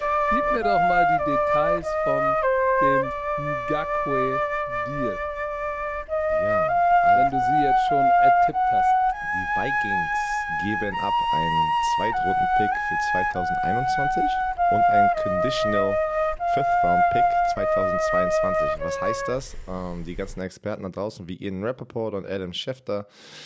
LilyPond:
\new Staff \with { instrumentName = "flute" } { \time 4/4 \tempo 4 = 99 d''4 f''4 d''4 dis''4 | c''4 d''2.~ | d''2 dis''4 f''4 | fis''4 f''4 fis''4 gis''4~ |
gis''2 ais''2 | fis''4 gis''4 fis''2 | f''4 dis''2 f''4~ | f''4 dis''2 cis''4 | }